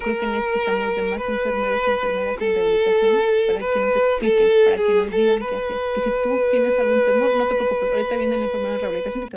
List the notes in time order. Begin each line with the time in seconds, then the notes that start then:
0.00 A#4
1.17 B4
2.39 A4
3.60 B4
4.23 A4
4.77 G#4
5.11 A4
5.40 B4